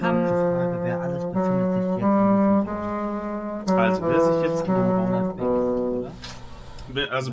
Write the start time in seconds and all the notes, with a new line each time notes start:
0.00 F3
1.33 F#3
2.00 G3
2.64 G#3
3.66 F#3
3.99 E3
4.66 F#3
5.37 B2